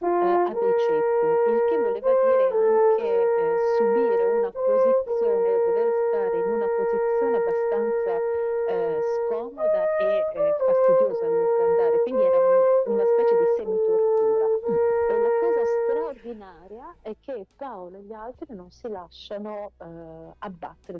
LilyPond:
\new Staff \with { instrumentName = "horn" } { \time 4/4 \tempo 4 = 119 f'4 ais'2. | c''4 a'4 ais'2~ | ais'4 c''4 ais'2~ | ais'1~ |
ais'2. dis''4~ | dis''8 d''8 c''4 ais'2 | c''4. ais'4. a'4~ | a'4 ais'2. | }